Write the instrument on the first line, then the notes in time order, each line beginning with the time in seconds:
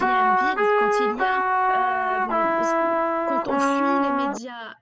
trombone
0.00 F#4
0.56 G#4
1.19 F#4
2.30 E4
3.49 C#4